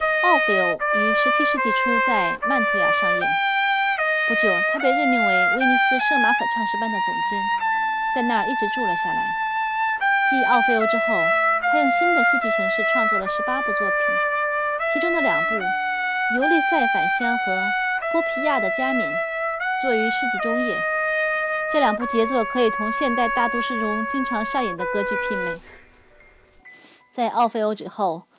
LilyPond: \new Staff \with { instrumentName = "trumpet" } { \time 4/4 \tempo 4 = 75 dis''4 d''4 c''4 d''4 | g''4 dis''4 f''4 g''8 gis''8 | ais''4. a''2~ a''8~ | a''8 g''4 e''4 f''4 e''8~ |
e''8 d''2 e''4 fis''8~ | fis''8 g''4 fis''4 e''4.~ | e''8 fis''4 dis''2 cis''8~ | cis''2. b'4 | }